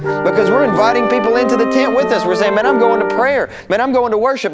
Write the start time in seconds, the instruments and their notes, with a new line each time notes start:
0.00 tuba G3, trombone D4, horn G4, trumpet A#4
0.36 tuba A3
0.66 tuba B3, trumpet D5
1.31 trombone C4, tuba C4, trumpet D#5
1.97 tuba F#3, trombone A3, horn A4
2.29 trumpet D5
2.45 trumpet C5
2.60 tuba G3, trombone D4, horn G4, trumpet A#4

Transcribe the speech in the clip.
because we're inviting people into the tent with us. We're saying, man, I'm going to prayer. Man, I'm going to worship.